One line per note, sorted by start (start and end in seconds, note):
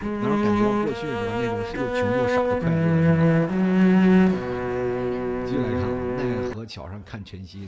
0.02 0.87 G#3
0.87 1.74 A#3
1.75 2.61 B3
2.61 3.48 E3
3.48 4.33 F#3
4.33 6.50 B2